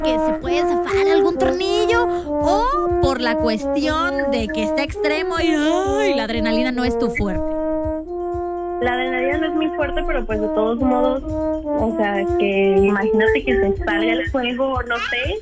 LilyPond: \new Staff \with { instrumentName = "horn" } { \time 4/4 \tempo 4 = 134 dis'4 f'4 g'4 c'8 f'8~ | f'4 d'4 f'4 dis'4 | cis'8 c'16 cis'4~ cis'16 dis'4 gis'8 fis'8 | f'8 dis'8 cis'4 dis'4 ais4 |
dis'2 f'2~ | f'2. dis'4 | d'4 dis'4 d'8 e'8 f'4 | g'4 a'4 g'8. f'16 e'4 | }